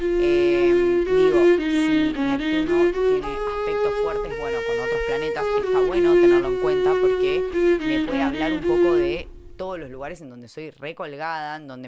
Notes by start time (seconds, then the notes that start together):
0.00 F4
1.06 F#4
1.31 F4
1.58 D#4
2.15 C#4
2.39 D#4
2.67 F4
2.93 F#4
3.22 G#4
4.30 A#4
5.36 G#4
5.62 F#4
5.93 F4
6.43 F#4
7.53 F4
7.79 D#4
8.08 C#4
8.33 D#4
8.62 F4